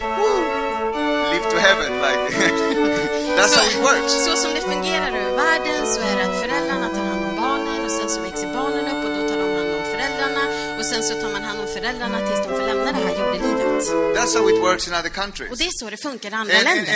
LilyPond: <<
  \new Staff \with { instrumentName = "violin" } { \time 4/4 \tempo 4 = 130 e''2 fis''4 e''4 | d''4 e''4 fis''4 g''4 | fis''2~ fis''8 e''8 dis''4~ | dis''4 e''4 g''2~ |
g''4. fis''2~ fis''8~ | fis''1~ | fis''2 d''4 e''4 | d''4 c''4 b'4 a'4 | }
  \new Staff \with { instrumentName = "violin" } { \time 4/4 cis''2 d''4 cis''4 | b'4 a'2 b'4 | cis''2 b'8 ais'8 b'4~ | b'1 |
cis''2 a'2~ | a'1~ | a'2 b'4 g'4 | a'8 b'8 e'8 fis'8 gis'4 a'4 | }
  \new Staff \with { instrumentName = "saxophone" } { \time 4/4 a'1 | fis'4 e'4 d'2 | cis'2 fis'2~ | fis'4 b4 e'2~ |
e'2 d'2~ | d'1~ | d'2. c'4~ | c'8 b8 c'8 d'8 e'2 | }
  \new Staff \with { instrumentName = "bassoon" } { \time 4/4 a8 b8 cis'8 a8 d'4 a4 | b4 cis'4 d'4 b4 | ais2 fis4 b4~ | b8 a8 g8 fis8 e8 fis8 g4 |
a2 d2~ | d1~ | d2 g4 c'4 | fis8 gis8 a4 e4 a,4 | }
>>